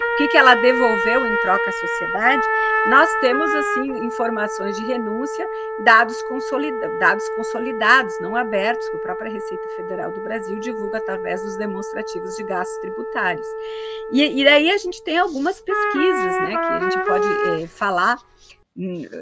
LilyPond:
\new Staff \with { instrumentName = "trumpet" } { \time 4/4 \tempo 4 = 109 ais'1 | a'2 gis'4 a'4~ | a'1~ | a'1~ |
a'1~ | a'1~ | a'1~ | a'8 gis'8 fis'4 e'8 fis'8 gis'4 | }